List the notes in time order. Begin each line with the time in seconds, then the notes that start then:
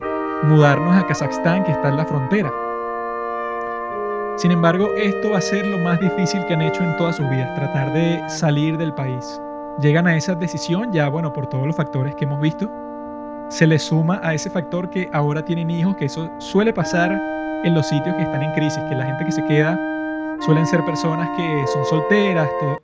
0.00 D#4 G4 A#4 D#5
0.59 D4 F4
1.18 C4 D#4 A4
2.38 A#3 F4 A#4 D5
3.90 G#3
4.80 G3 A#3 D#5
5.97 G#3 D4 F5
6.60 G3
7.19 F3 D#4 G5
7.79 D#3
8.38 A#3 D4 F5
16.78 D#4 G5
17.99 D#3
19.19 D#4
20.38 D4 F4 A#5
21.59 A3 C5